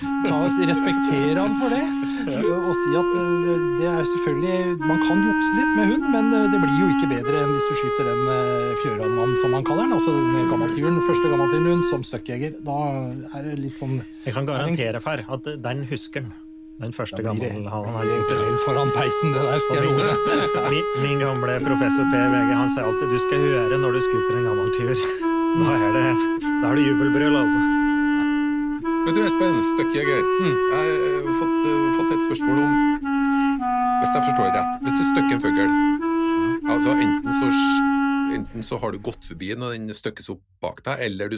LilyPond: \new Staff \with { instrumentName = "clarinet" } { \time 4/4 \tempo 4 = 50 cis'2 f'2 | dis'4 cis'4 gis'4. fis'8 | e'4 f'4 dis'2~ | dis'2. gis'4~ |
gis'2 cis'4 fis'4~ | fis'4 e'4 d'2 | e'4 fis'4 e'4 d'8 cis'8 | b4 cis'8 d'8 e'8 d'8 cis'4 | }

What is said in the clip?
ta oss, respektere han for det, og si at eh, det er selvfølgelig Man kan jukse litt med hund, men eh, det blir jo ikke bedre enn hvis du skyter den fjørhannmannen, som han kaller den, altså den gammeltyren, første gammeltyren hund, som støkkjeger. Da er det litt sånn Jeg kan garantere for at den husker han. Den første gamle han skutt. kveld foran peisen, det der, skal jeg min, love deg. min, min gamle professor Per VG han sier alltid 'du skal høre når du skuter en gammel tyver'. Da er det, da er det jubelbrøl, altså. Men du Espen, støkkjeger. Mm. Jeg har fått, eh, fått et spørsmål om Hvis jeg forstår det rett, hvis du støkker en fugl Ja. altså enten så, enten så har du gått forbi den og den støkkes opp bak deg, eller du